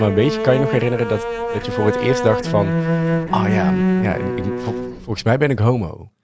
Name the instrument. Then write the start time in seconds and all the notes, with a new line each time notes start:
cello
0.00 A3
0.80 A#3
1.61 B3
2.44 E3
3.29 F#3
4.09 B2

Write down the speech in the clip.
Maar weet je, kan je nog herinneren dat, dat je voor het eerst dacht van... Oh ja, ja ik, vol- volgens mij ben ik homo.